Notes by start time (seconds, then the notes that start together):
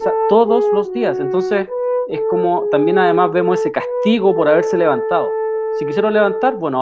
0.00 A4
0.44 G#4
0.83 F#4
1.67 B4
2.10 A4
2.50 G#4
3.33 A4
3.75 B4
4.16 A4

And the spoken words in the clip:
sea, todos los días. Entonces, es como también además vemos ese castigo por haberse levantado. Si quisieron levantar, bueno,